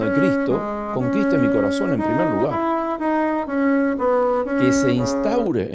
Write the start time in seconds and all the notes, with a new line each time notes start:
0.00 C#4
0.49 G#3
0.98 C#4
1.98 D#4
2.50 E4
2.99 D#4
3.46 C#4
3.98 B3
4.44 C#4
4.96 C#3